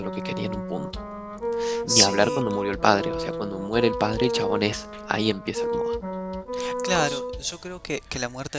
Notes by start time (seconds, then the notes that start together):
0.00 F#3
0.93 G#3
1.39 A#3
1.86 B3
2.77 E3
3.71 B3
4.15 A#3
4.61 G#3
5.53 A#3
6.00 F#3
6.44 B3